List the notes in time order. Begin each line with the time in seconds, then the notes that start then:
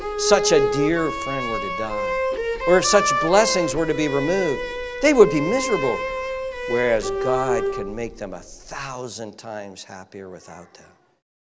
0.00 G#4
0.95 C#5
1.89 C5
2.36 A#4
2.60 C5
2.82 D5
3.28 C5
3.76 B4
5.14 C5
6.52 B4
7.01 G4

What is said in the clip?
such a dear friend were to die, or if such blessings were to be removed, they would be miserable, whereas God can make them a thousand times happier without them.